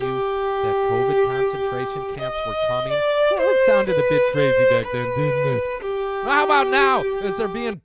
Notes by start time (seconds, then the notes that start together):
0.00 G4
2.18 D#5
2.90 D5
3.38 C5
3.87 B4
4.34 C5
4.83 B4
5.81 G4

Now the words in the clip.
you that COVID concentration camps were coming, well, it sounded a bit crazy back then, didn't it? How about now, as they're being